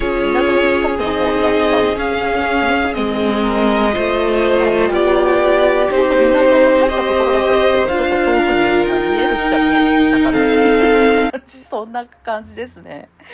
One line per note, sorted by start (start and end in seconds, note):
0.00 0.98 C#4
0.00 0.98 F4
0.00 3.42 G#4
0.00 0.96 C#5
0.98 1.96 C4
0.98 1.95 D#4
0.98 1.98 D#5
1.95 2.93 C#4
1.95 2.95 C#4
1.95 2.93 F5
2.93 3.95 G#3
2.93 3.91 C4
2.93 4.90 D#5
3.42 3.91 A#4
3.91 4.90 A3
3.91 5.88 F4
3.91 4.92 C5
4.90 5.89 B3
4.90 6.88 G4
4.90 5.90 D5
5.90 7.87 C4
5.90 6.89 D#4
5.90 6.88 C5
6.88 7.89 G4
6.88 8.35 C5
6.88 7.86 D#5
7.88 8.84 D4
7.88 9.35 F4
7.88 8.86 F5
8.37 10.30 A#4
8.84 11.30 D#4
8.84 10.33 G5
9.35 10.32 D#4
10.30 11.30 C4
10.30 11.29 A4
10.30 11.30 F5